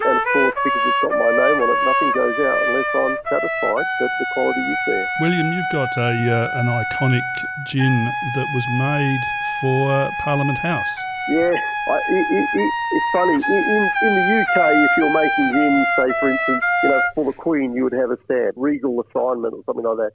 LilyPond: \new Staff \with { instrumentName = "trumpet" } { \time 4/4 \tempo 4 = 112 a'8 b'8 cis''4 d''4 cis''4 | d''2 e''4 fis''4~ | fis''1~ | fis''2~ fis''8 gis''4.~ |
gis''1~ | gis''8 fis''4 gis''2 ais''8~ | ais''4 gis''4 g''4 f''4 | g''4 f''4 e''4 f''4 | }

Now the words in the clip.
And of course, because it's got my name on it, nothing goes out unless I'm satisfied that the quality is there. William, you've got a uh, an iconic gin that was made for Parliament House. Yeah, I, it, it, it's funny. In, in the UK, if you're making gin, say for instance, you know, for the Queen, you would have a stand, regal assignment or something like that.